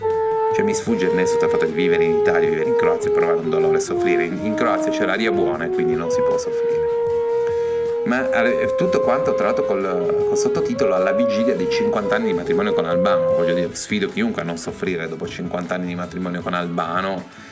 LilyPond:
\new Staff \with { instrumentName = "horn" } { \time 4/4 \tempo 4 = 140 a'2 ais'2 | gis'2 ais'4 gis'4 | g'4 f'4 dis'2 | f'4 fis'4 b'4 ais'4~ |
ais'2. c''4~ | c''2. gis'4~ | gis'4 cis''2 ais'4 | b'8 a'8 gis'8 ais'8 c''2 | }